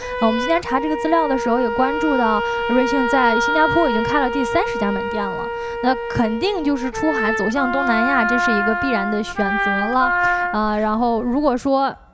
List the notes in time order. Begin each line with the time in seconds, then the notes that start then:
0.00 B4
0.64 A#4
6.92 A4
7.54 F4
9.35 G4
9.99 F4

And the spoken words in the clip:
啊，我们今天查这个资料的时候也。关注到瑞幸在新加坡已经开了第三十家门店了，那肯定就是出海走向东南亚，这是一个必然的选择了啊。然后如果说